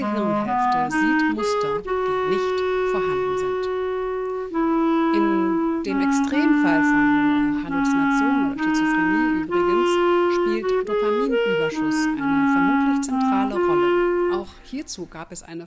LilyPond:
\new Staff \with { instrumentName = "clarinet" } { \time 4/4 \tempo 4 = 133 gis4 b4 dis'4 gis'4 | fis'1~ | fis'2 e'2~ | e'4 cis'4 d'2~ |
d'4 cis'2 dis'4~ | dis'4 f'2~ f'8 fis'8 | gis'4 ais'4 dis'4 cis'4~ | cis'4 c'4 f'2 | }